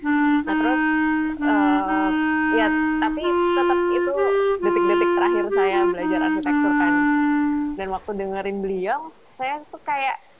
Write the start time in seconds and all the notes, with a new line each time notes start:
0.00 D4
0.43 D#4
1.37 D4
1.84 D#4
3.20 F4
4.13 G4
4.58 F4
5.48 G4
5.70 F4
5.98 D#4
6.41 D4